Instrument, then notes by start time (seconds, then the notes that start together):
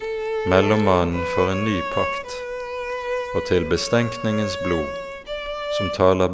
violin
0.00 A4
1.11 B4
1.50 C#5
2.23 B4
3.74 C#5
5.26 D5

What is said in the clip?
mellommannen for en ny pakt, og til bestenkningens blod, som taler